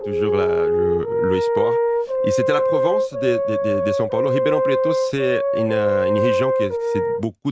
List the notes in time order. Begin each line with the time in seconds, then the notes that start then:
0.00 G#4
1.03 A#4
2.07 C5
3.11 C#5
4.09 C5
5.16 C#5
5.68 C5
6.70 A#4